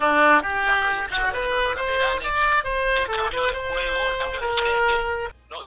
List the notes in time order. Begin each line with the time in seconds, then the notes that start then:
0.00 D4
0.42 G4
1.10 F#4
1.32 B4
1.76 C5
2.23 D5
2.64 C5
3.07 A4
3.32 B4
3.53 C5
4.40 A#4